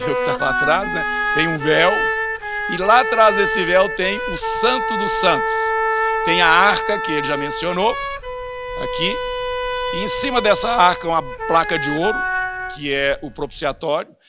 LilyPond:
\new Staff \with { instrumentName = "oboe" } { \time 4/4 \tempo 4 = 150 b4 fis'4 gis'2 | a'2 gis'4 a'4~ | a'2 b'4 a'4~ | a'1~ |
a'2.~ a'8 cis''8~ | cis''8 b'2.~ b'8~ | b'1~ | b'8 a'8 gis'4 fis'2 | }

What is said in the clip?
ver o que está lá atrás, né? tem um véu, e lá atrás desse véu tem o Santo dos Santos. Tem a arca, que ele já mencionou, aqui, e em cima dessa arca uma placa de ouro, que é o propiciatório,